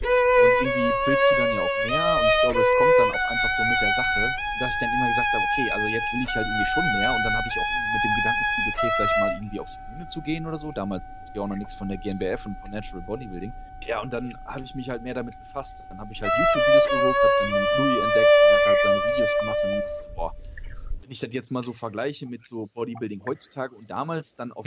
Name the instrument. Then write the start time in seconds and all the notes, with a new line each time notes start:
violin
0.03 B4
0.64 C#5
1.88 D#5
2.54 B4
3.13 F#5
4.37 G#5
6.27 F#5
7.49 G#5
8.77 E5
9.39 F#5
16.23 E5
16.55 D5
16.88 C#5
17.50 D5